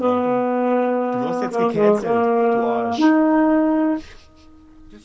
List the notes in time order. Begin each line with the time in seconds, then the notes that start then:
0.00 B3
1.51 A#3
1.75 G#3
2.02 A#3
2.98 D#4